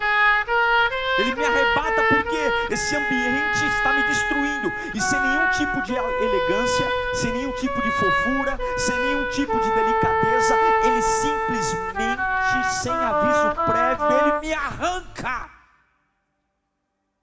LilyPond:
\new Staff \with { instrumentName = "oboe" } { \time 4/4 \tempo 4 = 133 gis'4 ais'4 c''4 ais'4 | a'4 ais'4 gis'2~ | gis'2. fis'4~ | fis'4 b'2.~ |
b'4 cis''2 b'4~ | b'4 a'2.~ | a'2~ a'8 g'8 fis'4~ | fis'8 e'8 d'4 e'4 d'4 | }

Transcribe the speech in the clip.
Ele me arrebata porque esse ambiente está me destruindo. E sem nenhum tipo de elegância, sem nenhum tipo de fofura, sem nenhum tipo de delicadeza, ele simplesmente, sem aviso prévio, ele me arranca.